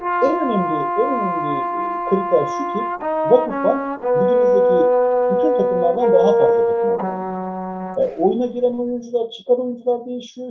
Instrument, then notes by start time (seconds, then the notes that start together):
trombone
0.00 F4
3.00 D#4
3.49 C#4
4.02 B3
5.99 A#3
7.00 F#3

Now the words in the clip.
en önemli en önemli e, kriter şu ki Vakıf Bank ligimizdeki bütün takımlardan daha fazla takım oyunu oynuyor. E, oyuna giren oyuncular, çıkan oyuncular değişiyor.